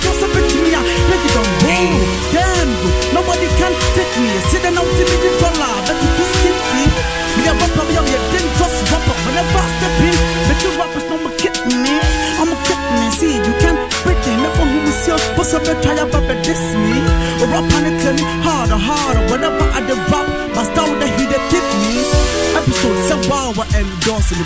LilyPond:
<<
  \new Staff \with { instrumentName = "violin" } { \time 4/4 \tempo 4 = 82 cis''2. dis''4~ | dis''2~ dis''8 b'4 fis''8~ | fis''4. gis''4 fis''4.~ | fis''8 gis''2. fis''8 |
gis''4 a''4 gis''4 fis''4~ | fis''2 gis''2~ | gis''2 e''4 fis''4 | e''2 d''4 cis''4 | }
  \new Staff \with { instrumentName = "violin" } { \time 4/4 gis'4 ais'2 b'4~ | b'2~ b'8 fis'4 b'8~ | b'2~ b'8 cis''4 b'8~ | b'1~ |
b'4 cis''4 gis'4 cis''4 | b'1~ | b'2 a'8 g'8 fis'4 | b'4 cis''4 fis'8 gis'8 ais'4 | }
  \new Staff \with { instrumentName = "viola" } { \time 4/4 f'2 fis'2~ | fis'2~ fis'8 dis'4. | e'8 fis'8 dis'8 e'2 dis'8~ | dis'8 e'2.~ e'8~ |
e'1~ | e'4 dis'4 e'2~ | e'2. d'4~ | d'4 cis'4 d'8 e'8 fis'4 | }
  \new Staff \with { instrumentName = "cello" } { \time 4/4 cis'4 ais4 fis4 b4~ | b2~ b8 b,4 b8 | cis'8 dis'8 b8 e'8 gis8 a4 b8~ | b8 e2 e'4. |
dis'4 cis'4 b4 a4 | gis8 a8 b4 e2~ | e2 cis'4 d'4 | gis4 ais4 b4 fis4 | }
>>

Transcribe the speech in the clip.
You're so big to me. Big it on roll. Damn good. Nobody can take me. Sit down to me the dollar. That you to sit me. Be a rapper, be a be a dangerous rapper. Whenever I step in, the two rappers no more kidney. I'm a kidney. See, you can't pretty. Me for whom is your possible try about diss me. A rapper and claim me harder, harder. Whenever I the rap, but start with the heat that tip me. Episode so wow, we're endorsing it.